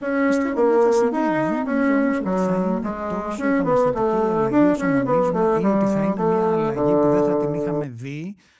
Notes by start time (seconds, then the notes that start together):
0.01 C#4
0.55 A#3
1.11 D#4
1.65 C#4
2.24 F#3
2.83 G#3
3.37 C#4
3.64 B3
3.94 A3
4.50 D4
4.78 C#4
5.05 B3
5.32 A3
5.62 G3
6.17 A3
6.74 D3